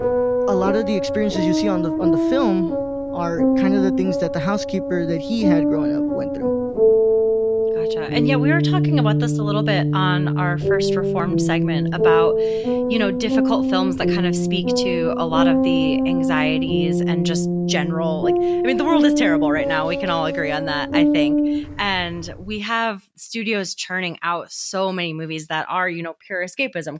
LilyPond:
\new Staff \with { instrumentName = "tuba" } { \time 4/4 \tempo 4 = 89 b4 cis'4 dis'4 e'4 | cis'4 c'4 cis'2 | d'4 cis'8 b8 a2 | d2.~ d8. g16~ |
g8. e4 a4 b4 c'16~ | c'8. f4 b4 c'4~ c'16~ | c'8. f2~ f16 f'4 | d'4 cis'2 d'4 | }